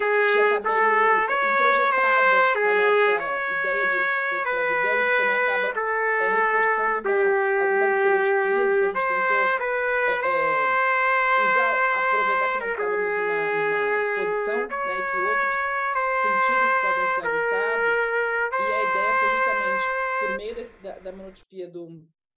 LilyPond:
\new Staff \with { instrumentName = "trumpet" } { \time 4/4 \tempo 4 = 94 gis'4 a'4 cis''4 c''4 | gis'4 cis''2 b'4~ | b'4 a'2 g'4~ | g'2 c''4 b'4 |
c''2.~ c''8. ais'16 | gis'2. cis''4~ | cis''4 c''2 ais'4~ | ais'4 c''2. | }